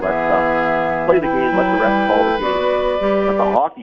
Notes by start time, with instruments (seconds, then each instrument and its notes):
0.00 bassoon E3, clarinet B3, oboe G#4, flute E5
1.18 clarinet E4, oboe B4, flute G5
1.51 bassoon F#3
1.83 bassoon G3
2.09 bassoon A3
2.39 bassoon B3, clarinet F#4, flute D5
2.99 bassoon G3, clarinet G4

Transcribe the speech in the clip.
that stuff. Play the game, let the refs call the game. But the hockey